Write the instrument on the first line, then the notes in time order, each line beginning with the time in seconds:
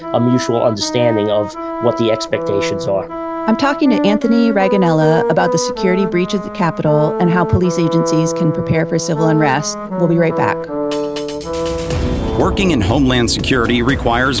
bassoon
0.00 E4
0.79 D#4
1.53 E4
2.30 E3
3.08 E4
3.83 D4
4.20 C#4
4.57 B3
4.99 A#3
5.36 B3
5.74 A3
6.10 G#3
6.84 A3
7.61 E3
9.13 A3
9.51 G#3
9.89 F#3
10.27 E3
10.66 D3
11.42 E3
12.17 A2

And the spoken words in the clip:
a mutual understanding of what the expectations are. I'm talking to Anthony Raganella about the security breach at the Capitol and how police agencies can prepare for civil unrest. We'll be right back. Working in Homeland Security requires